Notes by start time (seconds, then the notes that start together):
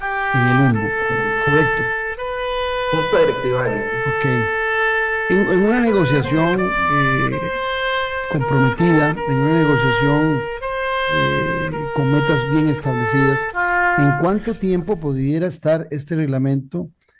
0.00 G4
0.74 A4
2.17 B4
3.65 A4
5.86 B4
6.23 C5
6.57 D5
7.31 C5
8.39 A#4
8.77 A4
9.16 A#4
10.61 C5
11.72 A#4
12.83 A4
13.53 F4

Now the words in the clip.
en el INBU, ¿correcto? Junta Directiva del INBU. Ok. En, una negociación eh, comprometida, en una negociación eh, con metas bien establecidas, ¿en cuánto tiempo pudiera estar este reglamento